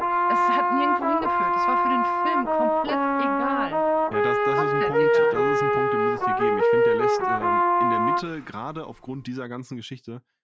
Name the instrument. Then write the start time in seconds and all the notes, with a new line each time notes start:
trombone
0.00 F4
1.01 E4
1.24 F4
2.45 D#4
2.88 C#4
3.70 D#4
4.12 G#4
4.92 A#4
5.34 G#4
6.20 F#4
6.39 G#4
6.59 A#4
6.99 G#4
7.20 F#4
7.41 F4